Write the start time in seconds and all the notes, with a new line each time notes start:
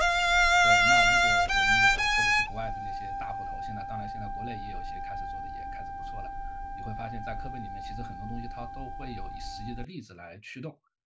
0.00 F5
1.48 G5
1.97 G#5
2.47 G5